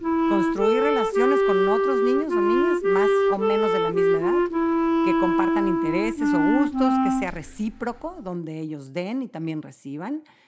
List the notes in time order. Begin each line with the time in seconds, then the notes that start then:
0.00 E4
0.56 A4
1.12 G4
2.27 F4
2.80 G4
3.37 A4
3.93 G4
4.20 F4
4.49 E4
6.15 D4
6.70 C4